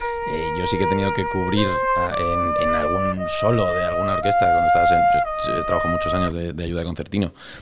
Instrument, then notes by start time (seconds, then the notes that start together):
flute
0.00 A#4
1.56 C5
2.10 D5
3.16 D#5
4.22 F5
5.24 D#5